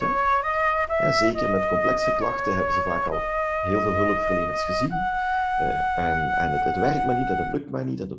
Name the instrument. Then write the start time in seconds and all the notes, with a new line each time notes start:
flute
0.00 C#5
0.42 D#5
0.88 E5
1.34 D#5
2.20 C#5
3.10 D#5
4.89 F#5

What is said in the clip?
Hè? Zeker met complexe klachten hebben ze vaak al heel veel hulpverleners gezien. Eh, en en het, het werkt maar niet, en het lukt maar niet, en het